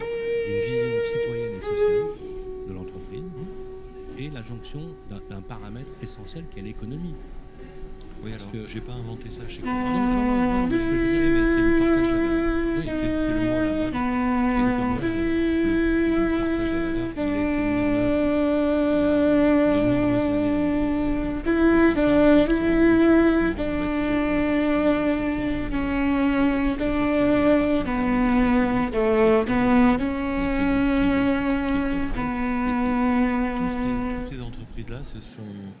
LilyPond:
\new Staff \with { instrumentName = "viola" } { \time 4/4 \tempo 4 = 56 ais'4. gis'8 fis'2~ | fis'1~ | fis'4 b4 e'2 | dis'4 b4 e'2 |
d'1 | e'8 d'8 e'4 d'2 | cis'4 d'4 b4 a8 b8 | cis'2 b2 | }